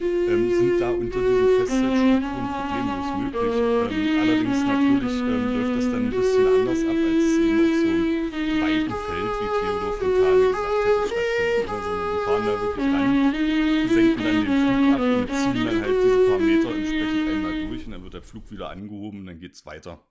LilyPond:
\new Staff \with { instrumentName = "viola" } { \time 4/4 \tempo 4 = 108 f'2 fis'4 c'4 | cis'2 ais4 dis'4 | cis'4 b2 fis'4 | e'2. dis'4 |
gis'2 fis'4 gis'4 | ais'4 gis'2 cis'4 | dis'4 e'8 dis'8 cis'4 b8 cis'8 | dis'16 e'16 fis'4 e'8 dis'2 | }